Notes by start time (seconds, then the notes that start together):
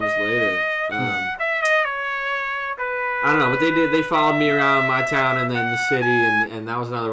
0.00 D#5
0.91 F#5
1.39 E5
1.62 D#5
1.84 C#5
2.78 B4
4.13 E5
5.53 F#5
6.00 G#5